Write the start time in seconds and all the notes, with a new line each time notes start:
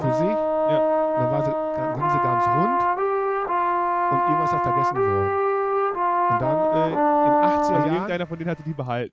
0.00 D#4
2.00 F4
2.96 G4
3.47 F4
4.94 G4
5.94 F4
6.41 D#4
6.93 D4